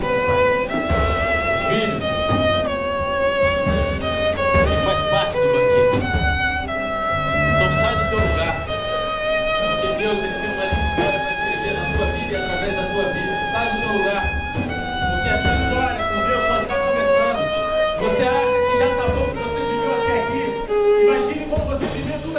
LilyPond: \new Staff \with { instrumentName = "violin" } { \time 4/4 \tempo 4 = 90 b'4 e''2 dis''4 | cis''2 dis''8 cis''8 dis''4 | b'4 fis''4 e''2~ | e''4 dis''2 gis''4~ |
gis''2~ gis''8 fis''8 gis''4~ | gis''2 fis''2 | e''4 cis''4 dis''4 b'4~ | b'4 ais'2 gis'4 | }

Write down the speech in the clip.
do pai. O filho, ele faz parte do banquete. Então sai do teu lugar. Deus ele tem uma linda história para escrever na tua vida e através da tua vida. Sai do teu lugar. Porque a sua história com Deus só está começando. Se você acha que já está bom que você viveu até aqui, imagine quando você viver tudo